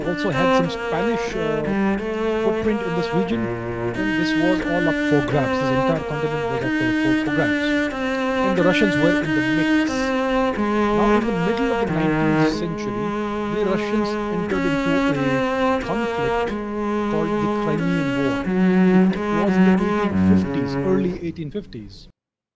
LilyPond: \new Staff \with { instrumentName = "cello" } { \time 4/4 \tempo 4 = 91 d'8 c'8 ais4 a8 g8 a4 | ais4 ais,4 dis'4 d'4 | c'4 ais4 dis'4 d'4 | c'4 d'4 dis'4 c'4 |
gis4 ais4 dis4 gis4~ | gis2 cis'4 c'4 | ais4 gis2 cis'4 | fis4 gis8 fis8 gis8 fis,8 cis4 | }